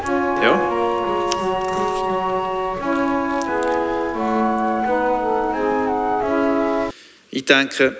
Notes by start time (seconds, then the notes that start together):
0.00 C#4 F4 C#5 G#5
0.38 B3
0.69 A#3 A#5
1.05 G#3
1.37 F#3 F#4
1.76 G#3
2.08 F#3
2.78 C#4 E4 G#5
3.45 B3 G#4
4.13 A3 C#5 F#5
4.84 B3 D#4 B4
5.19 A4
5.51 C4 G#4 G#5
5.86 F#5
6.20 C#4 E4 E5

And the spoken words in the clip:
ja. Ich denke,